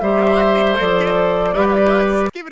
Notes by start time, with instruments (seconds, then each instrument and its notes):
0.00 bassoon G3, clarinet G4, oboe C5, flute E5
0.78 bassoon F3, clarinet A4, flute D5
1.54 bassoon G3, clarinet G4, oboe B4